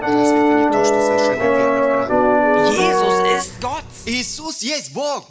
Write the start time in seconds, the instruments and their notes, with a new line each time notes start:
0.00 trombone D4, tuba D4, horn A4, trumpet F#5
0.68 tuba G#3, horn B4, trumpet E5
1.38 tuba A#3, trombone C#4, horn C#5
2.06 tuba B3, trombone D4, horn F#4, trumpet D5
2.42 horn G#4
2.75 tuba F#3, trombone F#4, horn A#4, trumpet C#5